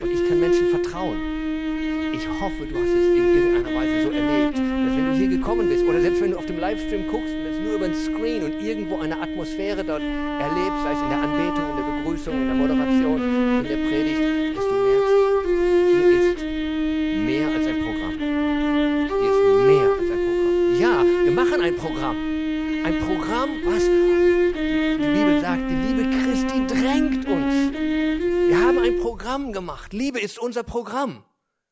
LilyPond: \new Staff \with { instrumentName = "viola" } { \time 4/4 \tempo 4 = 66 f'4 dis'2 f'4 | dis'8 d'8 c'4 f'4 dis'4~ | dis'2. d'4~ | d'4. c'4 b8 dis'4 |
g'4 f'4 dis'2 | d'4 g'4 f'2 | dis'2 f'4 dis'8 d'8 | c'2 cis'8 dis'8 f'4 | }